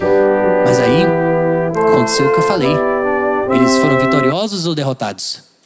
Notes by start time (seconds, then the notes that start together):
0.00 G3 B3 D4 G4
0.43 F#3
0.87 E3 E4
1.73 A3 C5
2.18 F4 A4
2.57 B3 E4 G4
2.64 D5
3.03 D4
3.46 C4 E5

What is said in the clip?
Mas aí aconteceu o que eu falei. Eles foram vitoriosos ou derrotados?